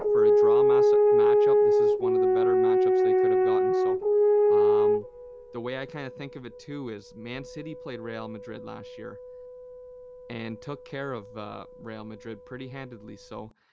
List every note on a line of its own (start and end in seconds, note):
0.00 1.99 G#4
1.99 3.99 F#4
4.01 5.00 G#4
5.00 13.50 B4